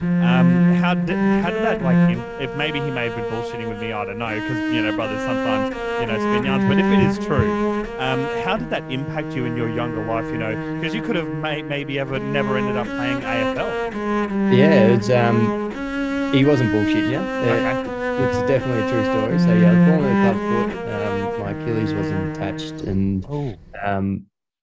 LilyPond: \new Staff \with { instrumentName = "cello" } { \time 4/4 \tempo 4 = 84 f4. g8 a8 f8 ais4~ | ais2 dis'4 c'4 | ais8 gis8 g4 gis4 ais4 | dis1~ |
dis4 gis4 cis'8 c'8 ais8 gis8 | g4 gis4 cis'4 dis'4 | c'4 b4 c'4 f4 | g8 gis8 ais4 dis2 | }